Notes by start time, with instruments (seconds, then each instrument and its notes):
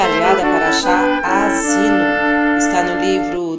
0.00 bassoon A3, clarinet A4, oboe C5, flute E5
0.22 clarinet G4, oboe B4
0.39 bassoon D4, clarinet F#4, oboe A4, flute F#5
0.62 bassoon C#4, clarinet E4
0.80 bassoon B3, clarinet D4, oboe B4, flute G5
1.22 bassoon C#4, clarinet E4, oboe A4
1.62 bassoon D4, clarinet D4, flute F5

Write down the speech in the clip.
aliada para achar Asino. Está no livro